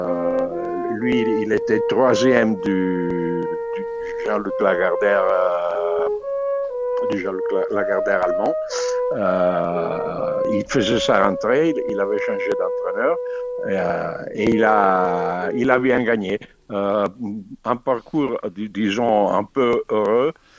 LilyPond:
\new Staff \with { instrumentName = "horn" } { \time 4/4 \tempo 4 = 121 c'4 f'4 a'4 ais'4 | c''4 ais'2.~ | ais'4 c''2~ c''8 gis'8~ | gis'8 cis''4 b'4 ais'4 dis''8~ |
dis''4. b'4 dis''4 gis'8 | ais'8 c''4 cis''2 b'8~ | b'1~ | b'4 ais'2 gis'8 fis'8 | }